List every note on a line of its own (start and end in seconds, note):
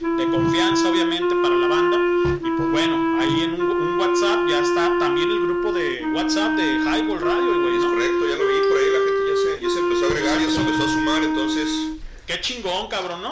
0.00 1.17 E4
1.17 2.37 F4
2.39 3.56 E4
3.56 5.96 F4
5.98 7.18 D#4
7.18 8.36 F4
8.36 9.56 G4
9.61 10.16 F4
10.16 11.96 D#4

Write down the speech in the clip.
de confianza obviamente para la banda. Y pues bueno, ahí en un, un WhatsApp ya está también el grupo de WhatsApp de Highball Radio, güey, Es ¿no? correcto, ya lo vi por ahí, la gente ya se, ya se empezó a agregar, ya se empezó a sumar, entonces Qué chingón, cabrón, ¿no?